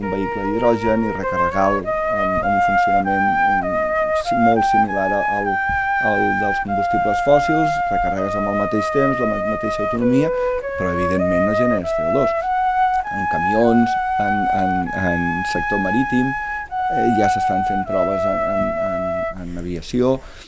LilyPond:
\new Staff \with { instrumentName = "flute" } { \time 4/4 \tempo 4 = 99 ais'2 c''8 cis''8 dis''4 | f''4 g''4 dis''4 f''8 g''8 | gis''4 g''2 f''4~ | f''4. dis''2~ dis''8~ |
dis''8 b'4 cis''4 dis''4 e''8~ | e''8 fis''4 gis''4 fis''4.~ | fis''8 gis''2. fis''8~ | fis''4. e''2~ e''8 | }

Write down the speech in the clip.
un vehicle d'hidrogen i recarregar-lo amb, amb un funcionament molt similar al, al dels combustibles fòssils, recarregues amb el mateix temps, la mateixa autonomia, però evidentment no generes CO2. En camions, en, en, en sector marítim, eh, ja s'estan fent proves en, en, en, en aviació,